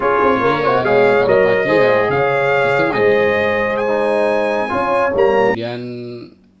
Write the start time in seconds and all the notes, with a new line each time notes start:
0.00 C#4 F4 G#4 C#5
0.22 C4
0.40 A#3 A#4
0.63 F#4 C5
0.83 G#3 G#4 C#5 F5
1.26 F#3 A#4 D#5
1.65 G#3 G#4 C5
2.08 C#3 C#5 F5
2.92 G#3 C5 D#5
3.76 G#5
3.87 D#4
4.69 C#4 F4 C#5
5.14 G3 A#3 A#5